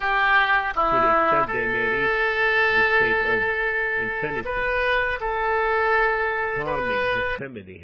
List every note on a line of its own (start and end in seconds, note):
0.00 0.73 G4
0.74 1.46 E4
1.46 4.43 A4
4.44 5.19 B4
5.20 6.65 A4
6.65 7.39 B4